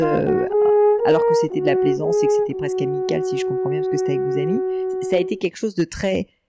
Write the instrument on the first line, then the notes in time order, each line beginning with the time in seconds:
horn
0.00 F4
0.26 F#4
0.49 G#4
0.98 A#4
1.50 F#4
1.99 G#4
2.49 F#4